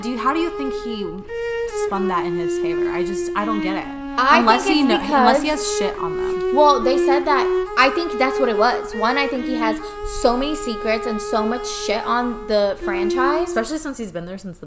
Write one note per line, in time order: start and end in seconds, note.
0.00 1.26 G#4
1.28 1.69 A#4
1.69 1.91 G#4
1.93 2.14 F#4
2.14 3.38 F4
3.38 3.80 D#4
3.82 5.53 C#4
5.53 5.95 G#4
5.97 6.81 F#4
6.81 7.24 F4
7.25 7.66 F#4
7.66 8.92 G#4
8.92 9.35 A#4
9.36 9.79 D#4
9.79 12.76 G#4
12.80 13.65 F4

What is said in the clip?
do? You, how do you think he spun that in his favor? I just I don't get it. I unless think he know, unless he has shit on them. Well, they said that I think that's what it was. One, I think he has so many secrets and so much shit on the franchise. Especially since he's been there since the